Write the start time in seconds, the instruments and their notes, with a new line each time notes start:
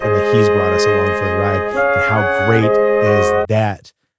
0.00 tuba G#3, trombone G#4, horn C5, trumpet D#5
1.72 tuba C#4, horn C#5, trumpet F5
2.16 trumpet F#5
2.60 tuba G#3, horn C5, trumpet D#5
3.05 trombone F#4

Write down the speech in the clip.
and that he's brought us along for the ride. And how great is that?